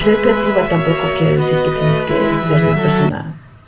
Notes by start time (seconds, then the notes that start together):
0.00 G#3 G#4 B4 E5
0.67 A#3 F#4 C#5
1.36 B3 B4 D#5
1.74 A3
2.08 G#3 E4 E5
2.42 E3 G#4
2.75 F#3 F#4 A4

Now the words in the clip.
ser creativa tampoco quiere decir que tienes que ser una persona